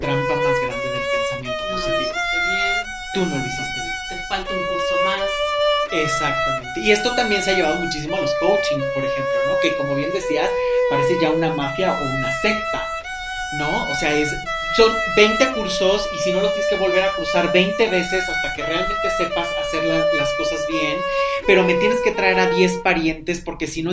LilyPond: \new Staff \with { instrumentName = "violin" } { \time 4/4 \tempo 4 = 84 b'4 cis''4 dis''4 f''4 | fis''2~ fis''16 cis''4 d''8.~ | d''16 e''4 fis''2 d''8.~ | d''16 cis''2 b'4.~ b'16~ |
b'16 e''2 fis''4.~ fis''16~ | fis''16 e''4. d''2~ d''16~ | d''4 fis''4 e''4 d''4~ | d''4 cis''4 b'4 ais'4 | }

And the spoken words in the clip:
trampa más grande del pensamiento positivo. No lo hiciste bien. Tú no lo hiciste bien. Te falta un curso más. Exactamente. Y esto también se ha llevado muchísimo a los coaching, por ejemplo, ¿no? Que como bien decías, parece ya una mafia o una secta, ¿no? O sea, es, son 20 cursos y si no los tienes que volver a cruzar 20 veces hasta que realmente sepas hacer las cosas bien, pero me tienes que traer a 10 parientes porque si no,